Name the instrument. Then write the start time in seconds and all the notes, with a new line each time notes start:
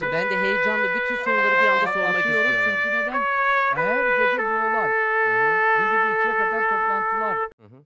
trumpet
0.01 B4
1.26 C5
1.86 D5
3.12 C#5
3.76 B4
4.38 A4